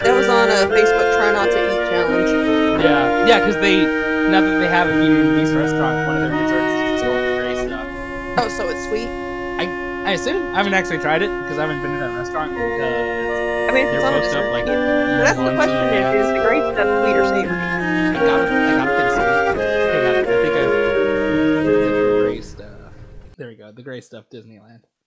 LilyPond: <<
  \new Staff \with { instrumentName = "clarinet" } { \time 4/4 \tempo 4 = 86 d''4 f''4 d''4 dis''4 | f''4 g''2. | fis''4 ais''4 gis''2~ | gis''1~ |
gis''2 ais''2~ | ais''4 g''4 dis''4 e''4 | f''4 gis''4 g''4 f''4 | dis''4 cis''2 c''4 | }
  \new Staff \with { instrumentName = "clarinet" } { \time 4/4 ais'4 c''4. ais'4 a'8 | ais'1~ | ais'4 dis''2 cis''4~ | cis''1~ |
cis''2. d''4~ | d''2 c''2~ | c''2 ais'4 gis'8 ais'8 | c''4 ais'2 gis'4 | }
  \new Staff \with { instrumentName = "cello" } { \time 4/4 g'4 f'2 dis'4 | f'4 dis'2.~ | dis'4 fis'2 f'4~ | f'1~ |
f'1~ | f'4 d'4 g'2 | c'4 f'8 dis'8 cis'8 dis'8 f'8 g'8 | gis'8 fis'8 f'4 dis'2 | }
  \new Staff \with { instrumentName = "tuba" } { \time 4/4 g4 a4 ais4 c'4 | d'4 dis'2 dis4~ | dis4 dis'4 b4 cis'4~ | cis'1~ |
cis'2 ais2~ | ais4 b4 c'4. ais8 | gis8 g8 f4 ais8 c'8 cis'4 | gis4 ais8 gis8 g8 dis8 gis4 | }
>>